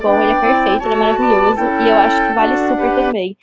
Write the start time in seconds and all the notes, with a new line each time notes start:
0.00 B3 D4 D5 G5
0.41 C4 E4
0.79 A3 F#4 C#5 A5
1.17 B3 D5
1.55 C#4 E4 A4 G5
2.33 D4 F#4 F#5
2.76 G4 B4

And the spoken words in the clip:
bom. Ele é perfeito, ele é maravilhoso. E eu acho que vale super também.